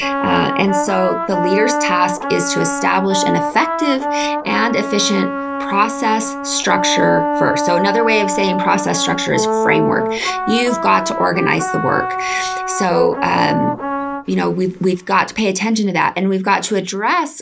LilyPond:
\new Staff \with { instrumentName = "trombone" } { \time 4/4 \tempo 4 = 135 cis'4. d'8 e'4 d'4~ | d'4 cis'2 d'4 | e'4 d'4 cis'2~ | cis'2. d'4~ |
d'1 | cis'4 a2 fis'4 | e'4. g'8 fis'2~ | fis'4 b8 cis'8 d'4 cis'4 | }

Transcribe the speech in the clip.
Uh, and so the leader's task is to establish an effective and efficient process structure first. So another way of saying process structure is framework. You've got to organize the work. So, um, you know we've we've got to pay attention to that and we've got to address